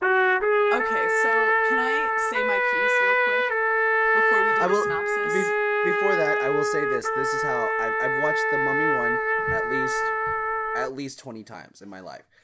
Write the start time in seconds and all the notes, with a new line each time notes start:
0.02 F#4
0.41 G#4
0.78 A4
2.33 B4
3.50 A4
4.68 G#4
7.03 A4